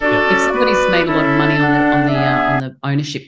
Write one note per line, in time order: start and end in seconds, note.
0.00 0.25 D4
0.00 1.04 F#4
0.00 0.53 A4
0.00 1.05 D5
0.25 0.52 C#4
0.52 1.05 B3
0.52 1.06 B4
1.04 1.57 C#4
1.04 1.57 E4
1.04 2.12 A4
1.04 1.58 E5
1.57 2.60 D4
1.57 2.11 D4
1.57 2.07 F#5
2.07 2.60 B3
2.07 2.60 G#4
2.07 2.60 E5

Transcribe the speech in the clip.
Yeah. If somebody's made a lot of money on the on the uh, on the ownership